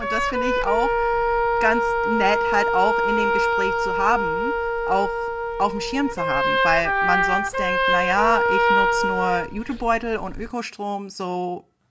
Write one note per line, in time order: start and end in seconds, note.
0.00 0.32 C#5
0.32 0.65 B4
0.65 6.15 A#4
6.16 6.83 C5
6.83 7.50 G4
7.53 8.16 C5
8.16 9.49 A#4